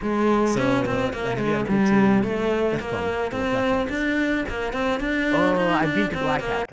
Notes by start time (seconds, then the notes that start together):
0.02 G#3
0.57 C#4
0.85 C4
1.13 A#3
1.37 G#3
1.68 G3
2.23 A3
2.80 A#3
3.31 C4
3.89 D4
4.48 A#3
4.72 C4
5.00 D4
5.56 D#4
5.83 D4
6.13 C4
6.39 A#3